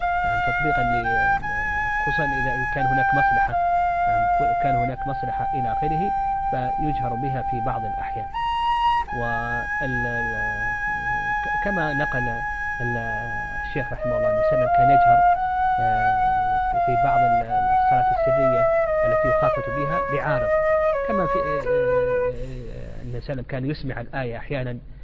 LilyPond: \new Staff \with { instrumentName = "flute" } { \time 4/4 \tempo 4 = 86 f''4. g''8 gis''2 | g''4 f''2 g''4~ | g''1 | ais''4 gis''2.~ |
gis''1 | dis''4 f''4 fis''2 | f''4 fis''4 e''4 dis''4 | cis''4 dis''4 cis''4 b'4 | }